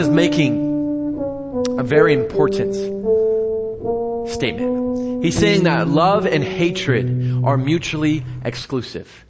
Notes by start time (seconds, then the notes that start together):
0.00 D4
1.16 C#4
1.52 B3
1.91 A3
2.33 G3
3.02 A3
3.83 A#3
4.58 B3
5.34 E3
6.10 F#3
6.86 B2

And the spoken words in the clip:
is making a very important statement. He's saying that love and hatred are mutually exclusive